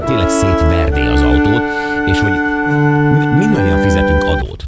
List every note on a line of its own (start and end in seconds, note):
0.00 0.90 C#4
0.00 0.89 E4
0.00 3.51 A4
0.00 0.88 E5
0.89 4.42 D4
0.89 2.66 D4
0.89 3.55 F#5
2.66 3.53 D3
3.51 4.41 G3
3.51 4.39 B4
3.51 4.42 G5